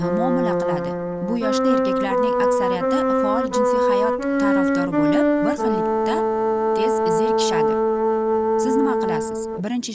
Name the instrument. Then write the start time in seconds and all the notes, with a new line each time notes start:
bassoon
0.00 F3
1.39 C4
2.07 B3
2.79 C4
3.50 B3
4.18 C#4
4.91 D4
5.57 A3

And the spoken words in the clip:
muomala qiladi. Bu yoshda erkaklarning aksariyati faol jinsiy hayot tarafdori bo'lib bir xillikda tez zerikishadi. Siz nima qilasiz? Birinchi